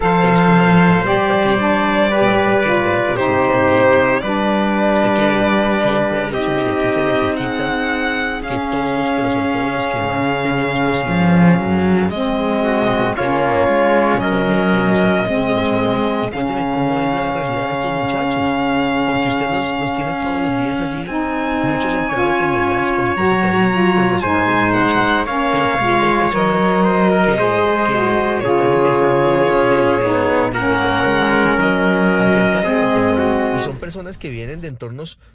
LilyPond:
<<
  \new Staff \with { instrumentName = "violin" } { \time 4/4 \tempo 4 = 57 f''4 d''2 c''4 | d''2 dis''4 fis''4 | f''2.~ f''8 dis''8~ | dis''8 cis''4 dis''2 f''8~ |
f''1 | gis''2 ais''4 gis''8 fis''8 | f''4 dis''2 cis''4~ | cis''4 fis''4 dis''2 | }
  \new Staff \with { instrumentName = "trumpet" } { \time 4/4 c''2 b'4 g'4 | b'2 g'4 gis'4~ | gis'1 | fis'8 f'4 ais'4 gis'4.~ |
gis'1~ | gis'4 cis''2 c''4 | cis''4. c''16 ais'16 c''4 gis'4~ | gis'4 ais'2 gis'8 fis'8 | }
  \new Staff \with { instrumentName = "saxophone" } { \time 4/4 a'4 g'8 d'8 g'8 f'8 dis'4 | d'2 dis'2 | cis'2.~ cis'8 c'8~ | c'8 cis'2 c'4 cis'8~ |
cis'1 | dis'4 f'4 fis'8 f'8 dis'4 | cis'8 f'8 ais'4 gis'8 fis'8 f'4~ | f'8 dis'8 cis'2 c'4 | }
  \new Staff \with { instrumentName = "cello" } { \time 4/4 f4 g2 c4 | g2 c'2 | cis'4. cis4 f8 fis8 gis8~ | gis8 ais8 gis8 fis4 gis4 cis8~ |
cis2. cis'4 | c'4 cis'4 fis4 gis4 | ais8 gis8 fis4 gis4 cis4 | cis'8 b8 ais8 gis8 fis4 gis4 | }
>>